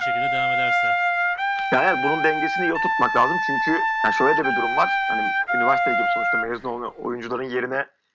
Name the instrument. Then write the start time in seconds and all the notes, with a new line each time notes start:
trumpet
0.00 F5
1.37 G5
2.74 A5
4.43 G5
5.47 F5